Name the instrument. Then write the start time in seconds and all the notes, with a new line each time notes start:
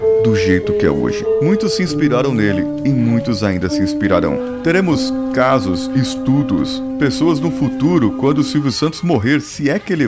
tuba
0.00 A3
0.61 G#3
1.22 A3
1.86 D3
2.47 D4
3.07 C#4
3.68 D4
4.28 B3
4.91 C4